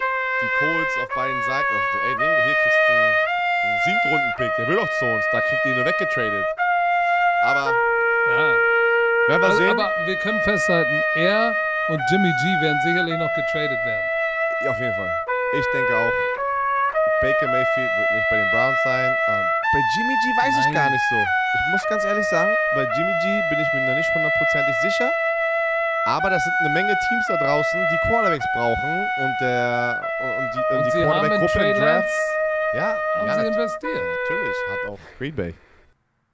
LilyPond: \new Staff \with { instrumentName = "trumpet" } { \time 4/4 \tempo 4 = 55 c''4 cis''4 dis''4 f''4 | dis''2 f''4 ais'4~ | ais'4 dis''2 fis''4 | e''2 b'4 cis''8 dis''8 |
e''2 a''4 gis''8 fis''8 | dis''4 e''2. | fis''4 e''4 fis''4. e''8 | dis''2. b'4 | }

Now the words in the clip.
die Colts auf beiden Seiten, oh, ey, nee, hier kriegst du einen, einen Siebtrunden-Pick, der will doch zu uns, da kriegt ihr ihn nur weggetradet. Aber Ja. Werden wir Also, sehen. aber wir können festhalten, er und Jimmy G werden sicherlich noch getradet werden. Ja, auf jeden Fall. Ich denke auch, Baker Mayfield wird nicht bei den Browns sein. Ähm, bei Jimmy G weiß ich Nein. gar nicht so. Ich muss ganz ehrlich sagen, bei Jimmy G bin ich mir noch nicht hundertprozentig sicher. Aber das sind eine Menge Teams da draußen, die Quarterbacks brauchen und, der, und die, und Und die Quarterback-Gruppe im Draft. Ja, haben ja, sie investiert. ja, natürlich. Hat auch Green Bay.